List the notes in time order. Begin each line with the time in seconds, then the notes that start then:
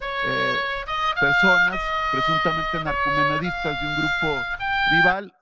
0.00 C#5
0.86 D#5
1.15 F5
1.71 D#5
2.85 C#5
3.43 F5
4.59 G5